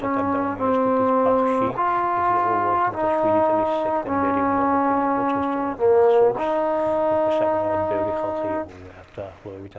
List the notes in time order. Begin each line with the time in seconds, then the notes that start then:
0.00 C#4
0.57 C4
1.76 F4
2.92 D#4
4.05 C#4
5.76 A#3
6.37 D#4